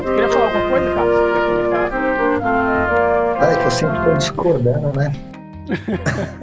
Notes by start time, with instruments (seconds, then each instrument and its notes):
0.00 bassoon C4, clarinet G4, oboe C5, flute D#5
0.29 bassoon A#3
0.50 bassoon G#3, clarinet F4
0.74 bassoon F3
0.96 bassoon A#3, oboe A#4, flute D5
1.43 bassoon A#2
1.70 oboe G#4
1.90 bassoon C4, clarinet D#4, oboe G4, flute C5
2.17 bassoon A#3, clarinet D4
2.39 bassoon A3, clarinet C4, oboe F4, flute F5
2.65 flute D#5
2.87 bassoon A#3, clarinet A#3, flute D5
3.34 bassoon E3, oboe G4, flute C5
3.81 bassoon F3, clarinet A3, oboe F4